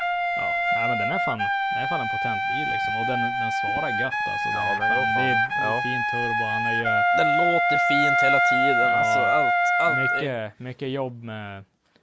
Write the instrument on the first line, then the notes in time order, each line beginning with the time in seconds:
trumpet
0.00 F5
1.38 G5
4.10 G#5
4.80 G5
5.49 G#5
6.83 F5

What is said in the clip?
Ja, nej men den är fan, den är fan en potent bil liksom och den, den svarar gött alltså. Det Ja, är, den fan, går det är, fan. det är Ja. fin turbo, han har ju Den låter fint hela tiden. Ja. Alltså allt. allt är... mycket, mycket jobb med